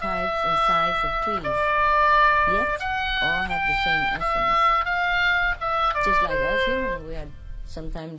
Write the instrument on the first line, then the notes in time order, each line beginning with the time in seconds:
oboe
0.00 E5
1.43 D5
2.79 F#5
3.49 G5
4.20 E5
4.85 F5
5.60 E5
5.94 D5
6.28 C5